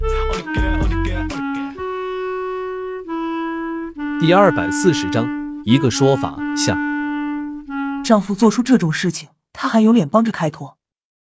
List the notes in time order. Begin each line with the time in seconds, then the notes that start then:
0.00 A4
0.42 D#4
0.87 E4
1.10 D#4
1.28 C#4
1.75 F#4
3.04 E4
3.95 D4
5.65 E4
5.89 C#4
6.34 D4
7.64 C#4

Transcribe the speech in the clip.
第二百四十章，一个说法下，丈夫做出这种事情，他还有脸帮着开脱？